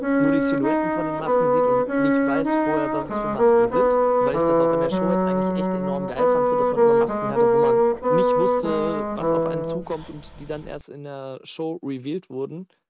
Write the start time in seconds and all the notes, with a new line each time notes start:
0.00 C#4
0.61 D#4
1.25 B3
1.86 C#4
2.44 D#4
3.09 G#3
3.37 A#3
3.70 B3
4.32 E3
4.90 F#3
6.16 B3
6.75 A#3
7.07 G#3
7.33 A#3
8.01 B3
8.62 G#3
9.19 E3